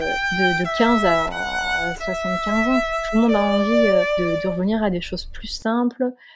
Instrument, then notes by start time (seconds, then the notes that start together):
violin
0.00 G5
0.64 E5
1.30 F#5
1.99 E5
3.28 D5